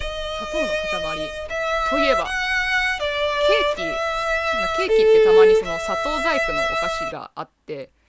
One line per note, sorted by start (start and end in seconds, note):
0.00 1.48 D#5
1.49 2.24 E5
2.25 2.99 F#5
2.99 3.74 D5
3.77 4.88 E5
4.88 5.62 A4
5.64 7.12 E5